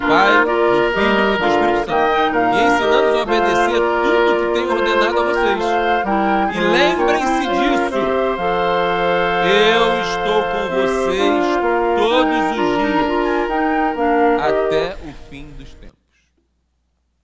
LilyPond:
<<
  \new Staff \with { instrumentName = "flute" } { \time 4/4 \tempo 4 = 129 ais'8 c''8 d''4 dis''4 f''4 | g''4 f''4 dis''4 f''4 | d''2 c''4 d''8 g''8 | f''4 g''4 gis''4 g''4 |
f''4 e''4 f''2~ | f''2. e''4 | f''2 g''4 ais''4~ | ais''8 gis''8 g''4 f''4 dis''4 | }
  \new Staff \with { instrumentName = "oboe" } { \time 4/4 f'4 ais'2. | dis''4 ais'2 c''4 | ais'2 c''4 ais'4 | c''4 ais'4 gis'4 cis''8 c''8~ |
c''8 ais'8 c''2.~ | c''1~ | c''4 ais'2.~ | ais'1 | }
  \new Staff \with { instrumentName = "clarinet" } { \time 4/4 d'8 dis'8 f'4 g'4 f'4 | ais8 dis'4 d'8 g'4 f'4~ | f'1~ | f'4 e'4 f'4. e'8 |
f'4 g'4 a'2~ | a'2. g'4 | f'2 dis'4 f'8 dis'8 | f'4 dis'4 d'4 g'4 | }
  \new Staff \with { instrumentName = "bassoon" } { \time 4/4 ais2 g4 d4 | dis4 ais,4 dis4 a4 | ais2 a4 ais4 | a4 g4 f4 ais8 c'8 |
cis'4 c'4 f2~ | f2. c'4 | d'4 ais4 dis'4 d'4~ | d'4 dis'4 ais4 dis4 | }
>>